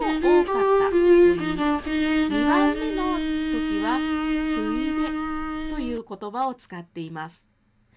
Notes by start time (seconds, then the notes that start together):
0.00 D#4
0.22 F4
0.47 G4
0.91 F4
1.39 D#4
1.57 D4
1.86 D#4
2.30 D4
2.75 D#4